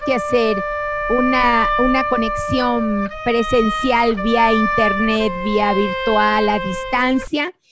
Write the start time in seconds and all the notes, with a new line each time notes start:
0.00 D5
3.09 D#5
4.17 D5
5.18 C5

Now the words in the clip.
que hacer una, una conexión presencial vía internet, vía virtual, a distancia,